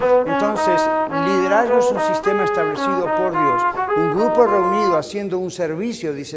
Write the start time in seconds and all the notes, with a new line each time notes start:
0.00 B3
0.26 C#4
0.56 D#4
1.10 C#4
1.67 B3
1.96 D#4
2.23 G#4
2.76 C#4
3.04 D#4
3.33 F4
3.76 F#4
3.87 G#4
4.17 D#4
4.45 F4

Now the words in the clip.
Entonces, liderazgo es un sistema establecido por Dios, un grupo reunido haciendo un servicio, dice